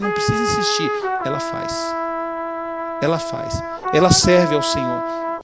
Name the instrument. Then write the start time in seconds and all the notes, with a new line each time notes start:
trombone
0.01 G#4
1.02 F#4
1.20 E4
3.83 F#4
4.22 E4